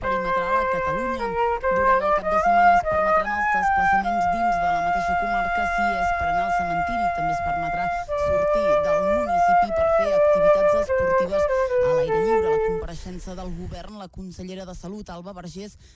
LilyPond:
\new Staff \with { instrumentName = "flute" } { \time 4/4 \tempo 4 = 149 c''2. ais'4 | c''4 d''8 dis''8 f''4 dis''4 | gis''4 g''4 f''2~ | f''1~ |
f''1 | d''2. f''4 | e''4 d''2 c''4 | d''8 c''8 b'4 a'2 | }